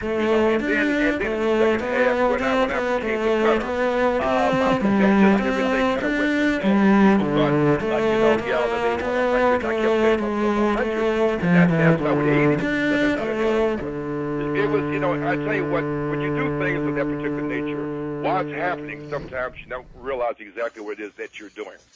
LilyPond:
\new Staff \with { instrumentName = "cello" } { \time 4/4 \tempo 4 = 100 a4 d'4 a4 b4 | c'8 b8 a4 b4 c'4 | g4 c'4 d'4 g4 | d4 a4 ais4 b4 |
a4 gis4 a4 f8 e8 | d4 d'4 a4 d4~ | d1~ | d1 | }